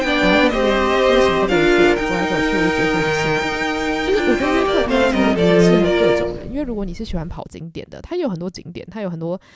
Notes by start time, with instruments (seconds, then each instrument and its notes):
0.00 cello B3, viola D4, violin G5
0.06 violin D5
0.49 cello C4, viola G4, violin C5 D#5
1.48 cello D4, viola F4, violin A#4 F5
1.95 viola D#4, cello D#4, violin G5
2.98 cello D#3
3.41 cello D#4
4.15 cello D4, viola F4
4.40 cello C4, viola G4, violin D#5
4.66 cello A#3, violin D5
4.86 cello A3, viola C4, violin C5 F5
5.12 cello G3, violin A#4 D#5
5.35 cello F3, viola F4, violin A4 D5
5.61 violin D#5
5.82 cello A#3, violin A#4 D5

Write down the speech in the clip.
然后在那边就是什么都没做，走来走去，我就觉得非常幸福。就是我觉得约克它就是很适合各种人，因为如果你是喜欢跑景点的，它有很多景点，它有很多